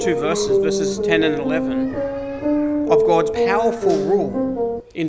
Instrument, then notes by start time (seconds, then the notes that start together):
tuba
0.00 A#3
0.22 G#3
0.48 G3
0.96 G#3
1.20 A#3
1.42 C4
1.93 C#4
2.42 D4
2.86 A3
3.34 A#3
3.81 G3
4.33 C4
4.56 A#3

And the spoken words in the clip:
two verses, verses 10 and 11, of God's powerful rule in